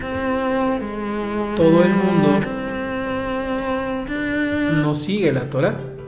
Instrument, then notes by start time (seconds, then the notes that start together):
cello
0.01 C4
0.80 G#3
1.61 G3
2.44 C4
4.07 D4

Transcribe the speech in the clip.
Todo el mundo no sigue la Torah.